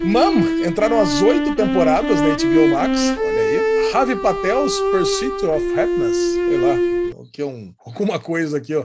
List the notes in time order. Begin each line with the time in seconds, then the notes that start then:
0.00 E4
0.79 D4
1.56 C4
2.01 D4
2.38 E4
2.77 C4
3.16 A4
3.92 G4
5.53 F4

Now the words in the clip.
Mam, entraram as oito temporadas na HBO Max. Olha aí. Ravi Patel's Pursuit of Happiness. Sei lá, que é um, alguma coisa aqui, ó.